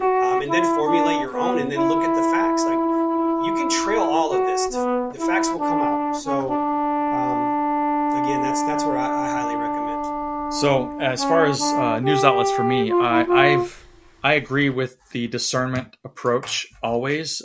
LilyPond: \new Staff \with { instrumentName = "saxophone" } { \time 4/4 \tempo 4 = 140 fis'4 e'4 d'4 b4 | e'1~ | e'2 fis'4 b4 | e'4 d'4. cis'8 d'4~ |
d'1~ | d'1~ | d'2 cis'4 d'4 | g'2 f'8 e'8 f'4 | }